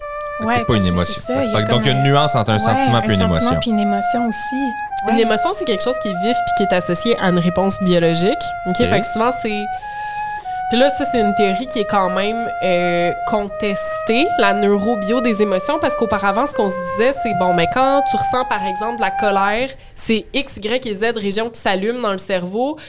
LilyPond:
\new Staff \with { instrumentName = "flute" } { \time 4/4 \tempo 4 = 98 d''2 e''4 f''4 | g''4 e''4 f''4 gis''4 | g''8 f''8 dis''4 f''4 dis''4~ | dis''4 f''2~ f''8 fis''8 |
gis''4 fis''4 f''4 dis''4 | f''2 dis''4 f''4 | dis''4 d''2 c''4 | f''4 g''4 gis''4 g''4 | }